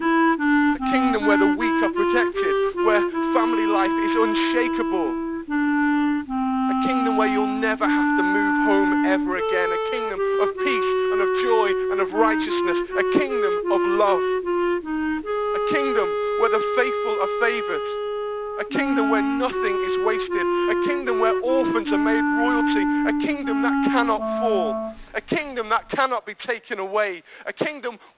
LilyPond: \new Staff \with { instrumentName = "clarinet" } { \time 4/4 \tempo 4 = 77 e'8 d'8 c'8 d'8 e'8 f'8 g'8 f'8 | e'2. d'4 | c'2 d'2 | a'4 g'8 fis'2 dis'8 |
f'8 fis'8 gis'8 f'8 fis'8 f'8 dis'8 gis'8~ | gis'1 | cis'4 fis'4 f'4 fis'8 e'8 | d'2 cis'4 a4 | }